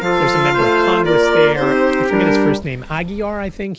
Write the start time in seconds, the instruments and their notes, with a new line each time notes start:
0.00 bassoon F3, clarinet F4, trumpet A4, violin F5
0.53 bassoon A3, trumpet C5
1.05 bassoon A#3, trumpet A#4, violin D5
1.54 bassoon C4, clarinet D#4, trumpet G4, violin C5
2.07 bassoon G3, clarinet D4, violin A#4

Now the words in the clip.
There's a member of Congress there. I forget his first name, Aguiar, I think.